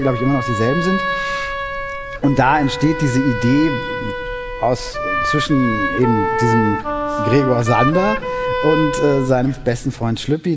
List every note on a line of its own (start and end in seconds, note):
0.00 2.18 C#5
2.21 4.93 B4
4.93 5.47 D5
5.48 6.01 C#5
6.01 6.83 A4
6.83 7.65 D4
7.65 7.92 D5
7.92 8.19 C5
8.21 9.30 B4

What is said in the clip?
glaube ich, immer noch dieselben sind. Und da entsteht diese Idee aus zwischen eben diesem Gregor Sander, und äh, seinem besten Freund Schlüppi,